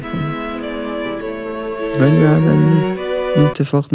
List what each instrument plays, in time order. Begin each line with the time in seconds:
0.00 cello G#3, viola B3, violin E4 E5
0.61 violin D5
1.19 viola A3, cello A3, violin C#5
1.77 viola E4, violin A4
2.38 cello F#3, viola F#4, violin A#4
2.96 cello B3, violin B4 D5